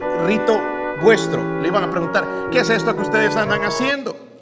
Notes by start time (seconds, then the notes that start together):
0.00 B3 D4 F#4 B4
0.97 E3 C#4 G4
1.95 F#3 F#4 A#4
2.47 E3
2.95 D3 D4 B4
3.43 C#3 E4 A#4 C#5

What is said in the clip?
rito vuestro? Le iban a preguntar, ¿qué es esto que ustedes andan haciendo?